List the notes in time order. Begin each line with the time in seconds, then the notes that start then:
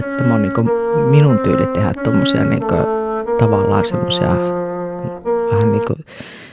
0.00 C#4
0.65 A#3
1.27 C4
1.95 C#4
2.59 A3
3.25 A#3
3.89 F3
5.24 A#3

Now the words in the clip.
että tämä on niin minun tyyli tehdä tuommoisia niin tavallaan semmoisia vähän niin kuin